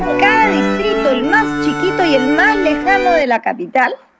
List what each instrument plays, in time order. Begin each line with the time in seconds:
0.00 cello B2, clarinet D4 F#4, violin B4
0.38 cello G3, clarinet B4, violin E5
0.80 cello A3, clarinet C#4 A4
1.22 cello D3, clarinet D4, violin F#5
2.44 cello D4
2.81 cello B3, clarinet B4, violin G5